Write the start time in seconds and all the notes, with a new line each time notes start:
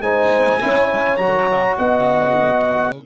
0.00 G#3 D#4 C5 G#5
0.60 C#4 E4 C#5
1.16 F#3 F#4 A#5
1.77 B3 D#5 F#5